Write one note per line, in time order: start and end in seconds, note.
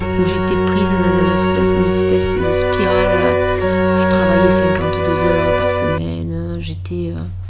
0.00 2.38 F#3
0.00 5.98 F#4
0.00 2.37 A#4
0.00 2.39 C#5
2.37 3.60 B3
2.37 3.57 B4
2.37 3.60 D5
3.60 4.79 F#3
3.60 4.79 A#4
3.60 4.80 C#5
4.79 5.98 B3
4.79 5.98 B4
4.79 5.98 D5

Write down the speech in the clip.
où j'étais prise dans une espèce, une espèce de spirale. Je travaillais 52 heures par semaine, j'étais